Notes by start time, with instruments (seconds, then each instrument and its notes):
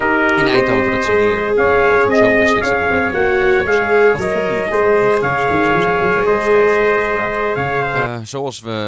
0.00 tuba D#4, viola G4, trumpet A#4 D#5
0.53 tuba C4, trumpet C5
1.04 tuba G#3, viola G#4
1.56 tuba C#4, trumpet C#5 F5
2.06 tuba C4, trumpet D#5
2.60 tuba C#4, trumpet C#5 F5
2.90 tuba C4
3.12 tuba A#3, viola F#4, trumpet F#5
3.65 tuba G#3, viola G#4, trumpet F5
4.17 tuba F#3, viola A#4, trumpet D#5
4.68 tuba G#3, viola G#4, trumpet C5
5.21 tuba C#3, trumpet C#5 F5
5.50 tuba D#3
5.73 tuba F3
6.02 tuba F#3
6.25 tuba G#3, trumpet C5 D#5
7.55 tuba C#3, trumpet C#5 F5
7.82 trumpet C5